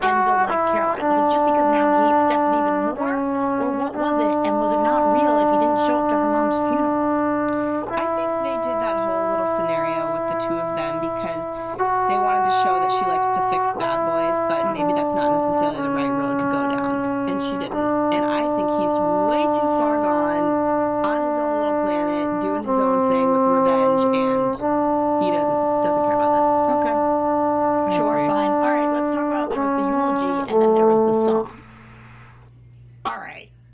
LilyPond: \new Staff \with { instrumentName = "trombone" } { \time 4/4 \tempo 4 = 61 fis'8 e'8 d'2 cis'4 | d'1 | e'1 | fis'2 e'4 d'4 |
cis'2 d'2~ | d'2. c'4~ | c'4 d'2.~ | d'2 cis'4 a4 | }